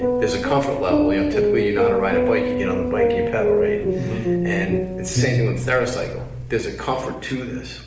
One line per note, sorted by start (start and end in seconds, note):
0.00 0.44 B3
0.44 0.88 C#4
0.89 1.31 D4
1.31 1.75 G#3
1.76 2.09 A#3
2.10 2.96 B3
2.96 3.37 A#3
3.37 3.81 G#3
3.84 4.23 F#3
4.23 4.67 F3
4.70 5.13 F#3
5.15 5.59 B2